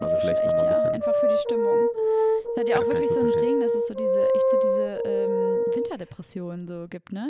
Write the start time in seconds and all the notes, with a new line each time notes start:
0.00 D#5
1.00 D5
1.45 A#4
1.94 A4
2.45 A#4
3.94 C5
4.95 A#4